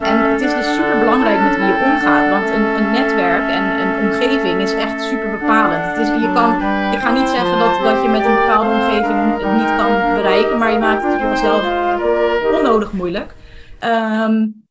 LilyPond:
<<
  \new Staff \with { instrumentName = "flute" } { \time 4/4 \tempo 4 = 150 e''4 fis''2 a''4 | g''4 fis''4 e''2~ | e''1~ | e''4. fis''2 a''8~ |
a''8 g''2 a''4 g''8~ | g''4. f''2 g''8~ | g''8 f''4 dis''4 f''8 g''4~ | g''4 f''4 d''4 dis''4 | }
  \new Staff \with { instrumentName = "oboe" } { \time 4/4 a'1~ | a'1~ | a'1~ | a'1~ |
a'8 b'4 c''2~ c''8~ | c''8 d''4 c''4 ais'4.~ | ais'1 | c''2 ais'2 | }
  \new Staff \with { instrumentName = "clarinet" } { \time 4/4 cis'4 d'2 e'8 d'8 | e'8 cis'8 d'4 cis'2~ | cis'1~ | cis'4. d'2~ d'8~ |
d'4. e'4 f'4 g'8~ | g'4. c'4 d'4 dis'8~ | dis'4 d'8 g'4 gis'8 g'8 f'8 | dis'4 f'2 g'4 | }
  \new Staff \with { instrumentName = "bassoon" } { \time 4/4 a4 d'4 d4 cis'4~ | cis'8 a8 d'4 a2~ | a1~ | a4. d'2 fis8~ |
fis8 g4 c'4 f4 c'8~ | c'8 ais4 a4 gis4 g8 | gis8 ais4 dis4. dis'8 d'8 | c'8 ais8 gis4 ais4 dis4 | }
>>